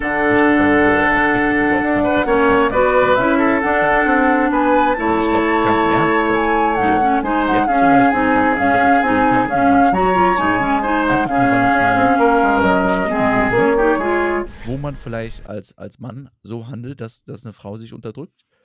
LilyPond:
<<
  \new Staff \with { instrumentName = "flute" } { \time 4/4 \tempo 4 = 133 fis''1~ | fis''2 d''4 e''4 | fis''2 gis''4 a''4~ | a''2 gis''4 fis''4 |
gis''8 fis''8 f''4 gis''4 f''4 | gis''4 f''4 ais''4 gis''4~ | gis''8 fis''8 f''2. | dis''2 cis''2 | }
  \new Staff \with { instrumentName = "oboe" } { \time 4/4 a'1~ | a'8 b'8 cis''4 b'4. a'8~ | a'2 b'4 cis''4~ | cis''1 |
c''4 gis'2.~ | gis'2 cis''2 | c''4 gis'2 ais'4~ | ais'4 gis'4. g'8 gis'4 | }
  \new Staff \with { instrumentName = "clarinet" } { \time 4/4 d'1~ | d'4 cis'4 fis'4 e'4 | d'2. e'4~ | e'2. dis'8 cis'8 |
dis'4 cis'4 dis'4 cis'4 | dis'4 cis'4 fis'8 f'8 dis'8 cis'8 | dis'4 cis'2.~ | cis'4 c'4 cis'8 dis'8 f'4 | }
  \new Staff \with { instrumentName = "bassoon" } { \time 4/4 d1 | d'4 ais4 b4 cis'4 | d'4 c'4 b4 a4~ | a1 |
gis4 cis'4 c'4 cis'4 | c'4 cis'4 fis4 gis4~ | gis4 cis4 cis'8 c'8 ais8 gis8 | fis4 gis4 ais4 gis4 | }
>>